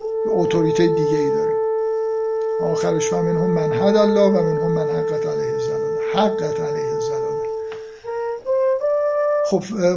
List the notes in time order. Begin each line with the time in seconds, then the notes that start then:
0.00 A4
8.03 A#4
8.45 C5
8.80 D5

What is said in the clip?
اتوریته دیگه ای داره. آخرش و هم من حد الله و هم من حقت علیه الزلاله حقت علیه الزلاله خب